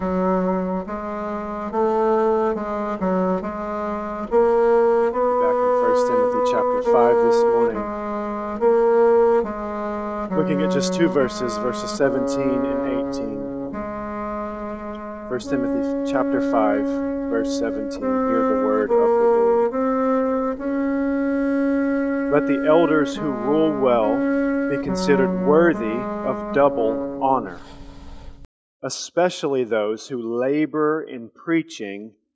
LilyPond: \new Staff \with { instrumentName = "bassoon" } { \time 4/4 \tempo 4 = 70 fis4 gis4 a4 gis8 fis8 | gis4 ais4 b2 | ais4 gis4 ais4 gis4 | fis4 gis4 cis2 |
gis2 cis'2~ | cis'4 c'4 ais4 c'4 | cis'2. gis4 | cis'4 fis4 gis4 cis4 | }